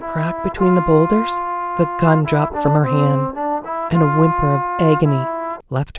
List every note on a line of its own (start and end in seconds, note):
0.00 0.56 E4
0.59 2.24 F4
2.24 2.52 E4
2.53 2.81 D4
2.81 3.34 C4
3.34 3.62 D4
3.64 3.92 E4
3.93 5.04 F4
5.04 5.60 E4